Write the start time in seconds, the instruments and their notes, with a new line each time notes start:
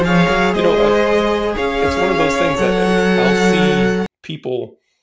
0.00 cello F3, viola G#4, violin C#5 F5
0.28 cello F#3
0.53 cello G#3, violin C5 D#5
1.55 cello C#4, violin C#5 F5
2.55 cello F#3, viola A4, violin F#5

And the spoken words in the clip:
you know, I, it's one of those things that I'll see people,